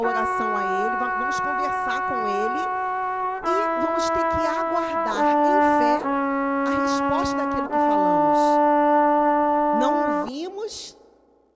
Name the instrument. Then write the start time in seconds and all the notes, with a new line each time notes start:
trombone
0.03 F#4
3.43 E4
5.15 D4
6.02 C#4
7.69 D4